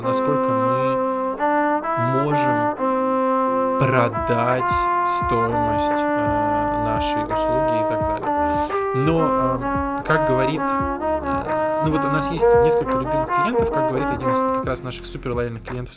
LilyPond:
\new Staff \with { instrumentName = "trombone" } { \time 4/4 \tempo 4 = 131 c'2. d'4 | e'4 d'4 c'2~ | c'4 e'4 f'2 | d'1 |
dis'2 d'4 g'4 | c'4 cis'4 dis'4 cis'4 | dis'8 cis'8 dis'4 cis'4 ais4 | c'8 dis'8 f'8 ais8 dis'8 cis'8 c'4 | }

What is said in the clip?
насколько мы можем продать стоимость э, нашей услуги и так далее. Но, э, как говорит ну вот у нас есть несколько любимых клиентов, как говорит один из как раз наших супер лояльных клиентов,